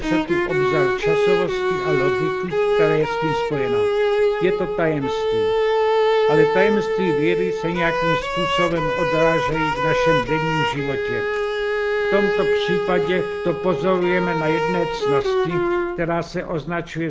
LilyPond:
\new Staff \with { instrumentName = "violin" } { \time 4/4 \tempo 4 = 120 dis'8 f'8 fis'4 gis'4 fis'4~ | fis'4 gis'4 ais'4 gis'4~ | gis'2 a'2~ | a'2.~ a'8 b'8~ |
b'8 cis''4 b'4. ais'8 b'8~ | b'8 ais'4 gis'2~ gis'8~ | gis'1 | ais'2 gis'8 fis'8 f'4 | }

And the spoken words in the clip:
se tu obzar časovosti a logiky, která je s tím spojena. Je to tajemství. Ale tajemství víry se nějakým způsobem odrážejí v našem denním životě. V tomto případě to pozorujeme na jedné cnosti, která se označuje